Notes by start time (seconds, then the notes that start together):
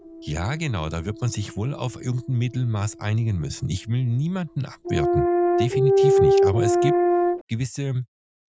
0.00 E4
4.84 F4
5.70 G4
6.52 F4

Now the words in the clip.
Ja, genau, da wird man sich wohl auf irgendein Mittelmaß einigen müssen. Ich will niemanden abwerten. Definitiv nicht. Aber es gibt gewisse